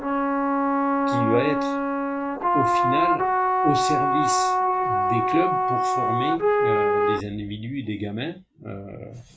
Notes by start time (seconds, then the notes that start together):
0.00 C#4
2.42 F4
3.18 F#4
6.39 G#4